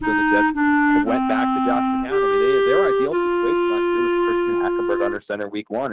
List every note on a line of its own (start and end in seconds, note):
0.00 0.52 D#4
0.53 1.04 D4
1.04 2.08 C4
2.08 3.09 G4
3.09 5.16 F4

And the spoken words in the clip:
So the Jets went back to Josh McCown. I mean, they their ideal situation last year was Christian Hackenberg under center week one,